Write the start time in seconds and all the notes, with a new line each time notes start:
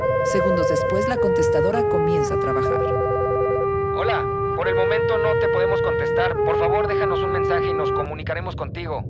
0.00 C5
1.15 A#4
1.73 G#4
2.30 G4
4.62 A#4
6.35 G#4
6.89 G4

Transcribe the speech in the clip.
Segundos después, la contestadora comienza a trabajar. Hola, por el momento no te podemos contestar. Por favor, déjanos un mensaje y nos comunicaremos contigo.